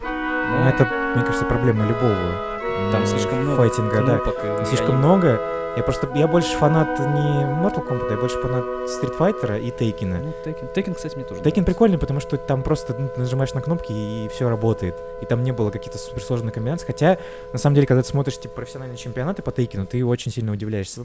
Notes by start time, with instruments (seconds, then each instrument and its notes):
0.00 bassoon B3, clarinet D#4, oboe F#4, flute B4
0.88 bassoon A#3, clarinet C#4, flute C#5
1.74 bassoon G#3, clarinet G#4, oboe B4, flute E5
2.59 bassoon A#3, clarinet F#4, oboe C#5
3.45 bassoon B3, oboe B4, flute D#5
4.34 bassoon E3, clarinet G#4, flute E5
6.07 bassoon B3, clarinet D#4, flute F#5
7.84 clarinet F#4, flute D#5
9.55 bassoon E3, clarinet G#4, flute E5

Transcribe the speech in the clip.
Но, Но это, мне кажется, проблема любого там слишком много файтинга, да. и Слишком они- много. Я просто, я больше фанат не Mortal Kombat, я больше фанат Street Fighter и Тейкина. Ну, Tekken. Tekken, кстати, мне тоже нравится. прикольный, потому что там просто ну, ты нажимаешь на кнопки и все работает. И там не было каких-то суперсложных комбинаций. Хотя, на самом деле, когда ты смотришь типа, профессиональные чемпионаты по Тейкину, ты очень сильно удивляешься.